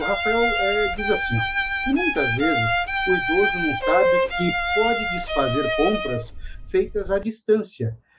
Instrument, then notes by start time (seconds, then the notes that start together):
violin
0.00 F5
0.97 G5
1.96 G#5
2.15 G5
2.39 F5
2.86 G5
3.81 C5
4.30 F5
5.27 D#5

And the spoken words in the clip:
O Rafael é, diz assim, ó, e muitas vezes o idoso não sabe que pode desfazer compras feitas à distância,